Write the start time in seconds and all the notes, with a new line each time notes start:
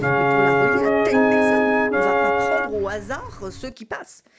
0.00 C#3 C#4 G#4 F5
0.71 C#4
0.83 D#5
1.10 C4 D#4 G#5
1.90 C#4 F5